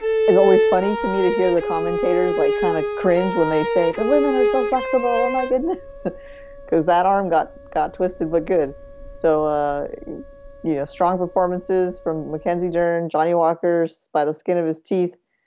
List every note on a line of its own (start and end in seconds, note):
0.00 0.78 A4
0.78 1.57 A#4
1.59 3.15 G#4
3.15 3.94 A#4
3.95 4.74 G#4
4.75 5.50 C5
5.50 12.81 C#5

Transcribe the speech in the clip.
is always funny to me to hear the commentators like kind of cringe when they say the women are so flexible. Oh my goodness, because that arm got got twisted, but good. So uh, you know, strong performances from Mackenzie Dern, Johnny Walker's by the skin of his teeth,